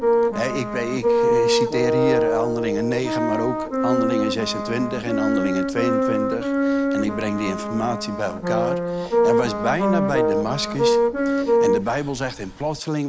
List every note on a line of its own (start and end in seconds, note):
0.00 0.30 A#3
0.30 0.98 G#3
1.02 1.69 A#3
1.69 3.02 D#3
3.02 3.69 D#4
3.69 4.35 C4
4.35 5.03 G#3
5.05 5.72 C#4
5.75 6.38 C4
6.38 7.06 C#4
7.06 8.41 G#3
8.41 9.09 F3
9.09 9.43 A#3
9.43 9.77 G#3
9.78 10.11 G3
10.11 10.43 D#3
10.43 10.77 G#3
10.77 11.11 A#3
11.12 11.45 C#4
11.45 11.79 A#3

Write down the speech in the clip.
ik, ik, eh, citeer hier handelingen 9, maar ook handelingen 26 en handelingen 22. En ik breng die informatie bij elkaar. Er was bijna bij Damascus. En de Bijbel zegt, in plotseling